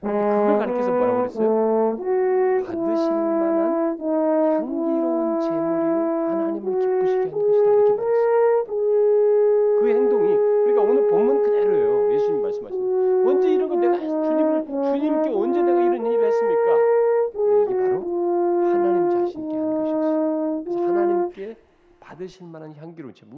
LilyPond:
\new Staff \with { instrumentName = "horn" } { \time 4/4 \tempo 4 = 90 gis4 b4 a4 fis'4 | e'2 dis'4 e'4~ | e'2 fis'4 gis'4 | ais'4 gis'2.~ |
gis'2. fis'4~ | fis'8 f'8 dis'4 cis'8 dis'8 f'4 | ais'2 gis'8 fis'8 f'4~ | f'4 dis'2 f'4 | }